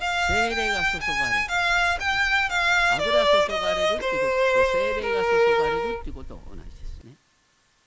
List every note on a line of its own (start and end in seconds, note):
0.00 0.50 F5
0.50 1.00 G5
1.00 1.48 G#5
1.48 1.98 F5
2.00 2.49 G5
2.49 2.98 F5
2.98 3.48 D5
3.49 3.99 D#5
4.01 5.01 C5
5.01 6.01 A#4